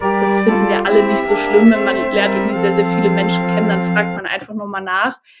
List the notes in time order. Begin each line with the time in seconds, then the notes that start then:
0.00 G3 G4 A#4 D5
0.45 F4 A4
0.83 C4 E4 G4 E5
1.24 A#3 D4
1.68 A3 C4 C5
2.11 G3 A#4
2.52 F3 A4 F5